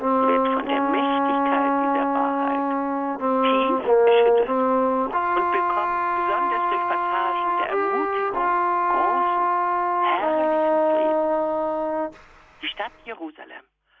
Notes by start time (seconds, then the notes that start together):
0.00 C4
0.64 C#4
3.19 C4
3.86 A#3
4.46 C4
5.12 F4
7.69 G4
8.34 F4
10.20 D#4